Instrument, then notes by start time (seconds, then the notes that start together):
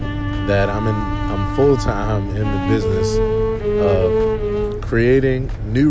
viola
0.00 D4
2.41 C#4
2.79 A3
3.60 G#3
3.98 A3
4.38 G#3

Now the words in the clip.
that I'm in I'm full time in the business of creating new